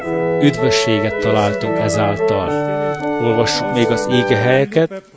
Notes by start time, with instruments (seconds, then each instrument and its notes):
0.00 tuba E3, trombone B3, horn G#4, trumpet E5
0.55 tuba A3, trombone A4, horn C#5
1.09 tuba G#3, trombone B4, horn B4
1.32 horn C#5
1.63 tuba E3, trombone A4, horn D5
1.92 trombone G#4
2.15 tuba A3, trombone A4, horn C#5
2.43 tuba D3, horn D5, trumpet F#5
2.99 trombone D4, tuba D4, horn A4
3.25 tuba C#4
3.52 tuba B3, horn B4
3.79 tuba A3
4.08 tuba G3, trumpet G5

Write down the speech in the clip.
üdvösséget találtunk ezáltal. Olvassuk még az ége helyeket